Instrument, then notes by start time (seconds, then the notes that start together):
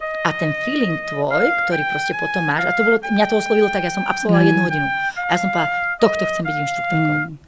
trumpet
0.00 D#5
1.29 F5
1.71 G5
2.12 G#5
2.57 F5
3.02 G5
4.31 G#5
4.69 G5
5.15 F5
5.99 D#5
6.44 F5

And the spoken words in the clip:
A ten feeling tvoj, ktorý proste potom máš, a to bolo, mňa to oslovilo tak, ja som absolvovala mm. jednu hodinu. A ja som povedala, tohto chcem byť inštruktorkou. Mm.